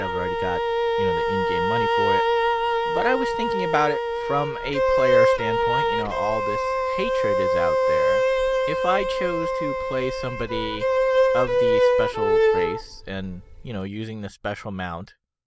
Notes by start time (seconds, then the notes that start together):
0.00 A#4
4.73 C5
5.38 A#4
6.10 C5
10.47 B4
10.79 C5
11.46 B4
12.13 A4